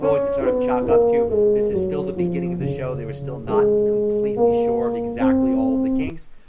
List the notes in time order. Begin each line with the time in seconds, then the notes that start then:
0.01 C#4
0.43 B3
0.87 A#3
1.30 G#3
1.72 F#3
2.16 F3
2.59 C#3
3.49 G#3
4.36 A#3
5.19 C4